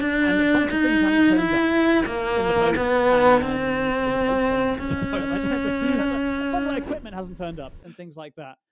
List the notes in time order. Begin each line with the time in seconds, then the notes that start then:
0.00 D4
0.70 D#4
1.36 E4
2.06 A#3
2.76 B3
3.41 C4
4.78 C#4